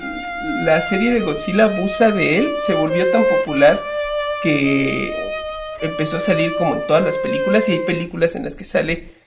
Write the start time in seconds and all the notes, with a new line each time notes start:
0.00 F5
1.17 D#5
2.34 D5
2.88 C5
3.47 D5
4.63 D#5
5.78 D5
6.92 C5